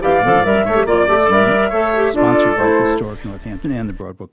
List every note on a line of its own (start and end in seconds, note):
0.00 0.23 E3
0.00 0.21 G4
0.00 0.64 D5
0.00 0.45 F5
0.23 0.45 F3
0.23 0.44 A4
0.44 0.66 G3
0.44 0.65 A#4
0.44 0.87 E5
0.64 0.85 A3
0.64 0.76 A4
0.64 0.85 C#5
0.76 0.86 G4
0.85 1.06 A#3
0.85 1.07 F4
0.85 1.69 D5
0.85 1.30 D5
1.07 1.28 A3
1.07 1.18 G4
1.23 1.71 G3
1.23 1.31 A4
1.31 1.72 A#4
1.31 2.15 E5
1.69 2.12 A3
1.69 1.93 A4
1.69 2.12 C#5
1.95 2.13 G4
2.12 2.55 D4
2.12 2.56 F4
2.12 3.01 A4
2.12 2.57 D5
2.57 3.01 A3
2.57 3.01 E4
2.57 2.99 C5